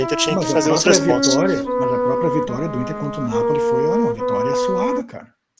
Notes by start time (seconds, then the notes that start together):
0.00 E4
0.40 D#4
0.84 C#4
1.64 B3
2.46 G#3
3.31 A#3
4.17 B3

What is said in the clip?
o Inter tinha mas que fazer os três vitória, pontos. Mas a própria vitória do Inter contra o Napoli foi, olha, uma vitória suada, cara.